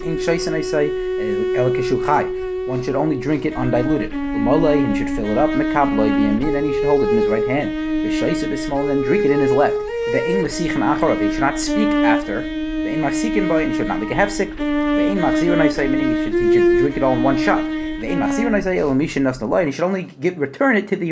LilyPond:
\new Staff \with { instrumentName = "viola" } { \time 4/4 \tempo 4 = 103 fis'1~ | fis'2 dis'4 cis'4~ | cis'4 dis'4 cis'4 gis'4~ | gis'4 dis'2 gis'4~ |
gis'4 ais'4 dis'2 | d'4 dis'2.~ | dis'4 d'4 dis'8 d'8 dis'4 | f'4 dis'2 cis'4 | }